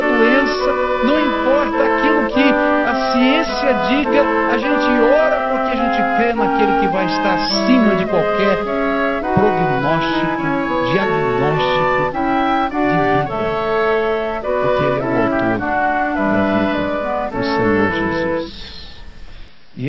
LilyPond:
<<
  \new Staff \with { instrumentName = "flute" } { \time 4/4 \tempo 4 = 104 d''2. c''4 | d''4 e''2 c''4 | d''4 e''4 f''4 g''4 | gis''4 e''4 dis''4 e''4 |
fis''4 gis''2 a''4~ | a''4 g''4 fis''4 e''4~ | e''4 d''4 e''4 fis''4 | e''4 d''4 cis''4 b'4 | }
  \new Staff \with { instrumentName = "oboe" } { \time 4/4 a'4 b'2 a'4 | g'4. a'8 b'4 a'4 | g'2 gis'4 ais'4 | c''4 cis''4 c''4 cis''4 |
b'2 cis''2 | d''4 e''4 d''4 cis''4~ | cis''4 b'4 a'8 g'8 fis'4 | b'2 a'2 | }
  \new Staff \with { instrumentName = "clarinet" } { \time 4/4 fis'2 e'2 | d'4 c'4 b4 e'4 | d'4 c'2 cis'4 | dis'4 e'8 fis'8 gis'2 |
fis'4 e'2 fis'4~ | fis'4 e'4 fis'8 g'8 a'4~ | a'4 fis'4 e'4 d'4~ | d'4. b8 cis'8 d'8 e'4 | }
  \new Staff \with { instrumentName = "bassoon" } { \time 4/4 d'4 b4 gis4 a4 | b4 c'4 gis4 a4 | b4 c'2 ais4 | gis4 g4 gis4 cis'4 |
dis'4 e'8 dis'8 cis'8 b8 a4 | b4 cis'4 d'4 a4~ | a4 b4 cis'4 d'4 | g4 gis4 a4 e4 | }
>>